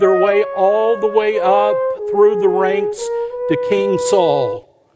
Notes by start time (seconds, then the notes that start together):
0.00 D#5
0.32 C#5
1.32 C5
1.96 G#4
2.97 A#4
3.29 B4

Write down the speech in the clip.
their way all the way up through the ranks to King Saul.